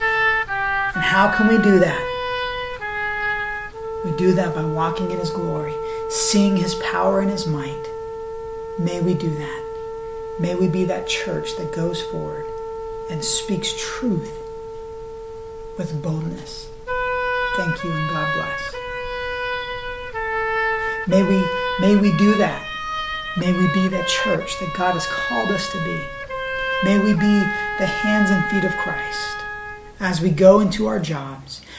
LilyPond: \new Staff \with { instrumentName = "oboe" } { \time 4/4 \tempo 4 = 64 a'8 g'8 fis'4 b'4 gis'4 | a'1~ | a'1~ | a'1~ |
a'2 b'4 cis''4 | b'4. a'4 b'4 cis''8 | dis''4 cis''8 c''8 cis''2 | c''4 gis'2. | }